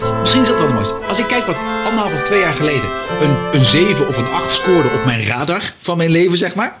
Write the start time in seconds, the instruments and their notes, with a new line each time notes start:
0.00 double bass A2, trombone C4, oboe E4, violin A4
0.52 double bass A3
1.00 double bass G#3, trombone E4, oboe B4, violin E5
1.51 double bass A3, trombone A4, oboe C5
1.64 violin F5
2.03 double bass B3, trombone G4, oboe D5, violin G5
2.31 violin F5
2.53 double bass C4, oboe C5, violin E5
3.06 double bass F3, trombone A4, violin D5
3.57 double bass G3, trombone G4, oboe B4
4.07 double bass C4, oboe C5, violin E5
4.58 double bass B3, trombone A4, violin F#5
4.86 double bass A3